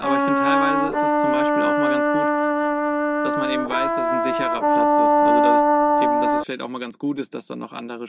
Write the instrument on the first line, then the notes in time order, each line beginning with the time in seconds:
trombone
0.02 C#4
0.92 D4
3.70 E4
4.59 D4